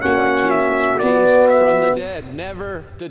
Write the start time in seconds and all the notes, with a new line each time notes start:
0.00 A#3 C#4 F#4 F#5
0.50 E5
0.98 B3 D5
1.49 E5